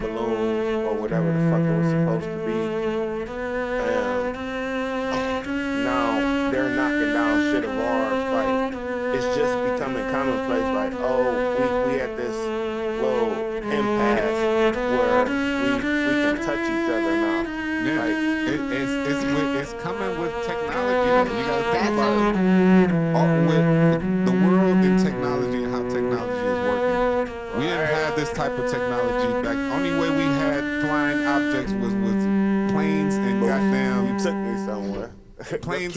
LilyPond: \new Staff \with { instrumentName = "cello" } { \time 4/4 \tempo 4 = 55 a4 e4 a4 b4 | c'4 cis'4 d'4 c'4 | b4 c'4 b4 a4~ | a8 gis8 a8 b8 cis'8 d'8 e'4 |
dis'4 cis'4 ais4 b8 ais8 | gis8 fis8 e4 fis4 b,4 | b4 ais4 b4 cis'4 | d'4 g2. | }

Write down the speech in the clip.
balloon or whatever the fuck it was supposed to be. Um, now they're knocking down shit of ours. Like it's just becoming commonplace. Like, oh, we we at this little impasse where we we can touch each other now. Yeah. Like It, it's it's it's coming with technology though. You got to mm-hmm. think that about too. it. All, with the world and technology and how technology is working, we didn't Alright. have this type of technology back. Only way we had flying objects was was planes and Moose, goddamn you took me somewhere. planes